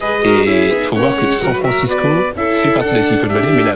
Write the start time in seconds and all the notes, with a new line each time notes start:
0.00 G#3 G#4 B4 D#5
0.22 F#4 A#4
0.45 C#4 E4 G#4 E5
0.68 B3 D#4
0.93 A#3 C#4 C#5 F#5
1.15 G#3
1.38 F#3 F#4 A#4
1.51 B4
1.63 A#4 E5
1.86 B3 B4 D5
2.34 C#4 E4 A4 E5
2.80 D4 F#5
3.28 G4 E5